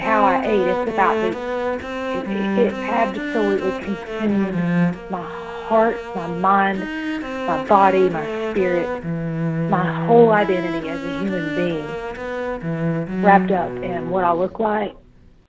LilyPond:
\new Staff \with { instrumentName = "cello" } { \time 4/4 \tempo 4 = 133 c'4 b4 a4 b4 | c'4 g4 c'4 d'4 | c'8 ais8 a8 g8 f4 ais4~ | ais2. dis'4 |
c'4 cis'4 a4 b4 | e2. e'4 | cis'4 d'4 ais4 b4 | e4 fis4 b,2 | }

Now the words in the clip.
how I ate, it's about the it, it absolutely consumed my heart, my mind, my body, my spirit, my whole identity as a human being, wrapped up in what I look like,